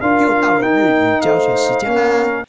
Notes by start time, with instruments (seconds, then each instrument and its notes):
0.00 tuba D4, trombone F4, horn A#4, trumpet F5
0.61 tuba D#4, trombone D#4, trumpet G5
1.21 tuba A3, horn C5, trumpet F5
1.84 tuba A#3, trombone C#4, horn A#4